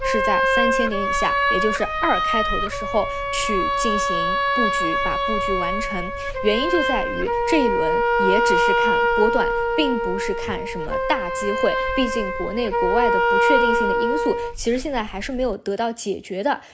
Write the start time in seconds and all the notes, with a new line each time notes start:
0.00 C5
0.90 C#5
1.79 D#5
2.70 C#5
6.34 C5
7.26 A#4
10.89 C5
12.71 A#4